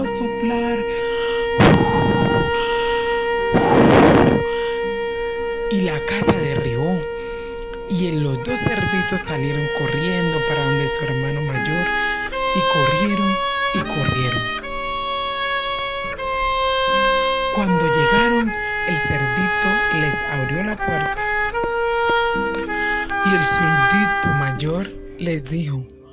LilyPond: \new Staff \with { instrumentName = "oboe" } { \time 4/4 \tempo 4 = 78 ais'1~ | ais'1~ | ais'2. gis'4 | ais'2. gis'4 |
c''4 cis''4 dis''4 cis''4~ | cis''4 c''2 ais'4 | gis'2. g'8 gis'8 | ais'4. gis'8 g'2 | }